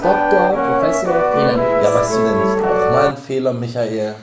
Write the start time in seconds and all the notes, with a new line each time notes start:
0.00 B3 D4 B4 G5
0.52 A#3 C#4 C#5 F#5
0.79 E5
1.05 B3 F#4 B4 D5
1.32 A3
1.54 G#3 E4 E5
1.83 D5
2.09 A3 A4 C#5
2.33 G3
2.61 F#3 F#4 D5